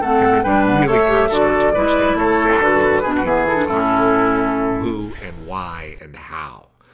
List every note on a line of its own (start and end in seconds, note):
0.00 0.45 A3
0.00 0.44 C4
0.00 0.43 A4
0.00 0.43 F#5
0.43 0.87 G3
0.43 0.85 D4
0.43 0.86 B4
0.43 0.65 G5
0.66 0.88 F#5
0.85 1.30 A3
0.85 1.06 A4
0.85 1.29 C#5
0.85 1.32 E5
1.07 1.29 G4
1.29 1.73 D3
1.29 1.74 F#4
1.29 1.72 A4
1.29 2.17 D5
1.74 2.14 G#3
1.74 2.60 E4
1.74 2.17 B4
2.14 2.57 A3
2.14 3.02 A4
2.14 2.61 C#5
2.59 3.03 D3
2.59 3.04 F#4
2.59 3.46 B4
3.02 3.24 B2
3.02 3.24 D4
3.02 3.13 G#4
3.16 3.25 F#4
3.24 3.67 E3
3.24 3.46 B3
3.24 3.67 G#4
3.46 3.56 E4
3.46 4.97 A4
3.56 3.67 D4
3.67 4.98 A2
3.67 4.98 C#4
3.67 4.96 E4